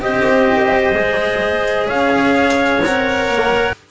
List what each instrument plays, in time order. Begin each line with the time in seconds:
0.00 double bass C4, cello G4, clarinet C5, trumpet D#5
0.92 double bass G#3, cello G#4
1.87 double bass C#4, clarinet C#5, trumpet F5
2.82 double bass C4, cello A#4, trumpet F#5
3.28 double bass A#3